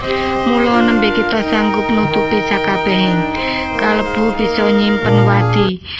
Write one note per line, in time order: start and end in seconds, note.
0.00 0.67 C4
0.00 0.68 G4
0.00 1.01 C5
0.00 0.67 D#5
0.68 1.34 D4
0.68 1.34 F4
0.68 1.37 F5
1.05 3.34 A#4
1.34 2.01 D#4
1.34 5.02 D#4
1.34 4.03 G5
2.02 2.69 D#3
2.71 3.03 D#4
3.03 3.37 D4
3.34 3.71 C4
3.34 4.34 C5
3.71 4.03 A#3
4.03 4.36 G#3
4.03 5.69 F5
4.36 5.02 A#3
4.36 5.38 A#4
5.02 5.69 A#2
5.02 5.69 D4
5.38 5.69 G#4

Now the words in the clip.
Mula nembe kita sanggup nutupi sakabehing kalebu bisa nyimpen wadi